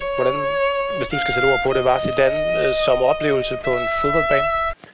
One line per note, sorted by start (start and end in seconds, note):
0.00 1.10 C#5
1.10 1.66 F5
1.70 3.63 D#5
3.63 4.73 E5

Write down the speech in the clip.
hvordan, hvis du skal sætte ord på det, var Zidane øh, som oplevelse på en fodboldbane?